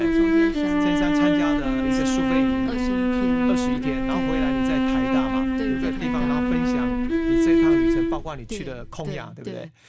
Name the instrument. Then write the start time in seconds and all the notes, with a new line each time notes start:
viola
0.00 E4
0.54 D4
1.62 C4
2.72 B3
3.81 C4
6.00 B3
7.09 E4